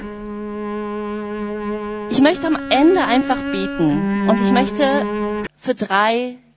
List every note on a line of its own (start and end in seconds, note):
0.00 2.33 G#3
2.33 3.89 C#4
3.91 4.66 G3
4.66 5.44 G#3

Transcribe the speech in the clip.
Ich möchte am Ende einfach beten und ich möchte für drei